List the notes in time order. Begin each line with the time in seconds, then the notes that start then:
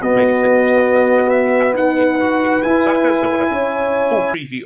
0.00 B3 F#4 D#5
1.29 E5
1.73 D#4 B4 F#5
2.20 F#4
2.62 E4 G#5
3.50 C#4 C#5